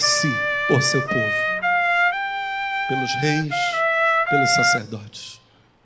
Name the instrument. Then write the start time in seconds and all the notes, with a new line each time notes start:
trumpet
0.01 D5
1.07 D#5
1.62 F5
2.12 G5
3.50 F5
3.72 E5
4.26 F5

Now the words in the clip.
si, por seu povo, pelos reis, pelos sacerdotes,